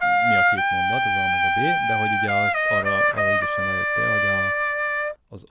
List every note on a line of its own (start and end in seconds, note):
0.00 0.56 F5
0.56 2.28 G5
2.28 2.54 F5
2.54 2.82 D#5
2.84 3.12 D5
3.16 3.41 D#5
3.41 5.12 D5